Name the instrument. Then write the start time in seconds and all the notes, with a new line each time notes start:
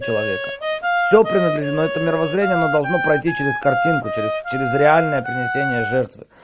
clarinet
0.00 C#5
0.61 D#5
0.81 F5
1.23 D#5
1.61 C#5
2.40 F5
2.82 G5
3.25 G#5
3.62 F5
4.02 D#5
4.43 F5
5.23 F#5